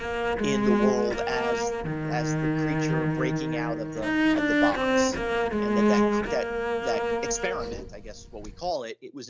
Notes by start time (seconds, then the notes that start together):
0.00 A#3
0.37 G#3
1.13 A#3
1.84 D#3
4.02 D#4
4.37 D4
4.75 C4
5.16 A#3
5.51 G#3
6.25 A#3